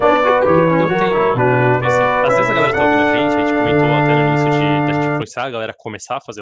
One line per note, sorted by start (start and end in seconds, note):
0.00 0.45 B3
0.00 0.23 D4
0.00 0.22 C#5
0.00 0.44 D5
0.23 0.44 F#4
0.23 0.91 B4
0.44 0.89 E3
0.44 0.67 G4
0.44 1.37 C#5
0.69 0.88 C#4
0.88 1.34 F#3
0.88 1.11 F#4
0.88 1.36 A#4
1.13 1.36 E4
1.34 1.80 B2
1.34 1.82 D4
1.34 1.80 F#4
1.34 1.81 B4
1.80 2.27 B3
1.80 2.27 F#4
1.80 2.47 B4
1.80 2.26 D5
2.27 2.72 C#4
2.27 2.72 E4
2.27 2.73 E5
2.47 5.19 A4
2.73 5.22 D4
2.73 3.65 D4
2.73 3.18 F#5
3.18 5.22 F5
3.65 5.22 D3